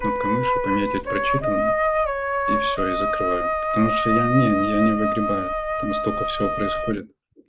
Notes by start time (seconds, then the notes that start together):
0.00 B4
1.05 C#5
1.40 D#5
2.06 C#5
2.76 D#5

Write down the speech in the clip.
кнопкой мыши, пометить прочитанное, и все, и закрываю. Потому что я не, я не выгребаю. Там столько всего происходит.